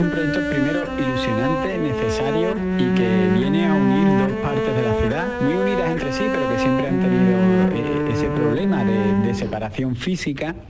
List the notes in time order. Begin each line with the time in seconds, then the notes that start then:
0.00 D4
0.85 C4
1.70 A3
2.56 F#3
3.43 G3
4.29 A3
5.11 B3
6.00 C4
6.88 F#3
7.71 D3
8.58 G3